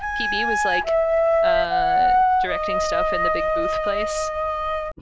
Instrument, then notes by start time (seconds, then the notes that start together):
flute
0.00 G#5
0.83 E5
1.67 F#5
2.46 D#5